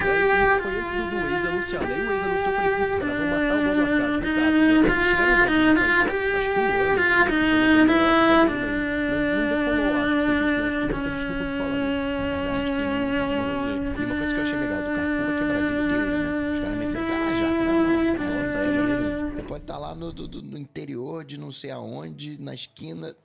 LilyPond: \new Staff \with { instrumentName = "cello" } { \time 4/4 \tempo 4 = 99 g'4 f'2 g'4~ | g'4 d'2 dis'4 | f'4 dis'8 f'8 g'4. f'8 | dis'4 e'4 d'2~ |
d'2 cis'2~ | cis'2. d'4~ | d'1 | e'2 d'2 | }